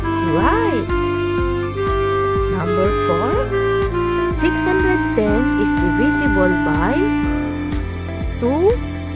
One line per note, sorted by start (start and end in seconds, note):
0.02 0.85 E4
0.85 1.72 F4
1.74 2.60 G4
2.62 3.48 G#4
3.48 3.90 G4
3.90 4.34 F4
4.35 5.22 D#4
5.22 7.83 D4